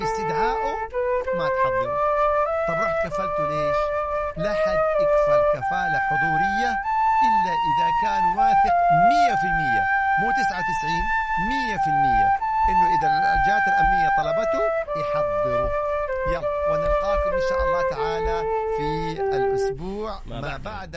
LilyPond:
\new Staff \with { instrumentName = "flute" } { \time 4/4 \tempo 4 = 97 a'4. b'8 c''4 d''4 | e''4 d''2 dis''4 | d''4 g''2 a''4 | ais''4 a''8 g''8 f''4 g''4~ |
g''4 a''2 g''4 | a''4 g''2 e''4 | d''2 c''8 d''4. | c''4 a'2 g'4 | }